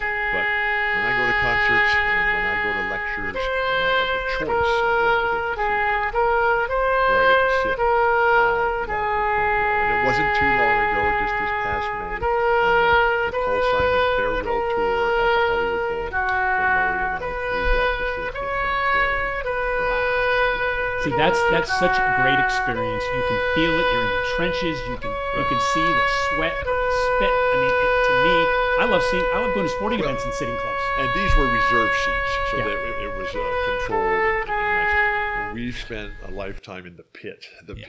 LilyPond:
\new Staff \with { instrumentName = "oboe" } { \time 4/4 \tempo 4 = 54 gis'2. c''4 | ais'4 gis'8 ais'8 c''4 ais'4 | gis'2. ais'4 | b'4 ais'4. fis'4 b'8~ |
b'8 cis''4 b'4. ais'8 fis'8~ | fis'8 b'2 cis''4. | b'2. cis''4~ | cis''2 b'8 a'8 gis'4 | }